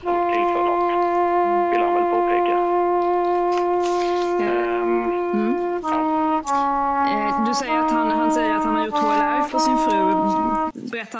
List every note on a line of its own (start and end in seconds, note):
0.03 5.81 F4
5.81 6.41 D#4
6.41 7.63 C#4
7.64 8.87 D#4
8.87 9.48 D4
9.49 10.71 D#4